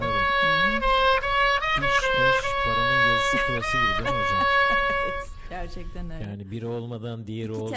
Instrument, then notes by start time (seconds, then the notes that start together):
oboe
0.00 C#5
0.80 C5
1.21 C#5
1.61 D#5
1.81 C#5
2.01 C5
2.42 C#5
3.61 D#5
4.04 C#5